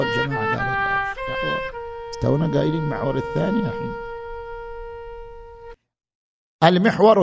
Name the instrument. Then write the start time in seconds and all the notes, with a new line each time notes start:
oboe
0.00 A#4
0.30 A4
0.57 G4
1.16 C5
1.73 A#4